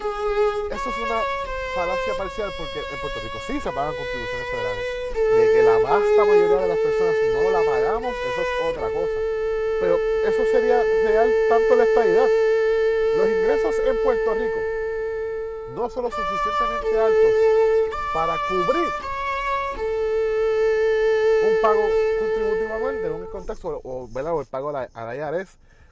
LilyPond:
\new Staff \with { instrumentName = "viola" } { \time 4/4 \tempo 4 = 82 gis'4 cis''4 c''4 cis''4~ | cis''4 b'2 a'4 | gis'4 a'2 b'4 | a'1~ |
a'1~ | a'2 d''4 a'4~ | a'8 d''4. cis''4 a'4~ | a'1 | }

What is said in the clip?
eso es una falacia parcial porque en Puerto Rico sí se pagan contribuciones federales. De que la vasta mayoría de las personas no la pagamos, eso es otra cosa. Pero eso sería real tanto la estadidad. Los ingresos en Puerto Rico no son lo suficientemente altos para cubrir un pago contributivo anual de un contexto o, o el pago a la IRS